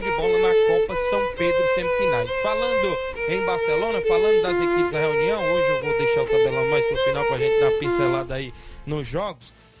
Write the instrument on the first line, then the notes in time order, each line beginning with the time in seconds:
violin
0.00 A#4
0.21 A4
0.89 B4
1.36 C5
1.81 B4
2.24 C5
3.15 A#4
4.03 A4
4.47 F4
4.92 A#4
5.37 C5
5.81 A#4
6.28 A4
6.49 A#4
6.94 C5
7.15 A#4
7.38 A4
7.83 F4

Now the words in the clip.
de bola na Copa São Pedro semifinais. Falando em Barcelona, falando das equipes da reunião, hoje eu vou deixar o tabelão mais pro final pra gente dar uma pincelada aí nos jogos.